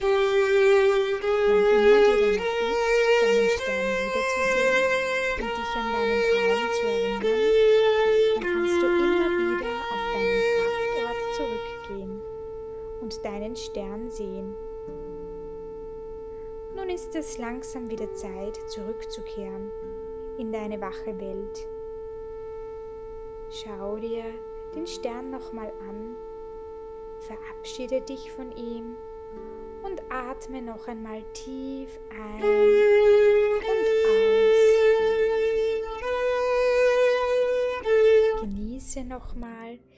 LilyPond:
\new Staff \with { instrumentName = "violin" } { \time 4/4 \tempo 4 = 50 g'4 gis'4 ais'4 c''4~ | c''8 ais'4. a'4 f'4 | ais'2 a'2~ | a'1~ |
a'1~ | a'1~ | a'2. gis'4 | a'2 b'4. a'8 | }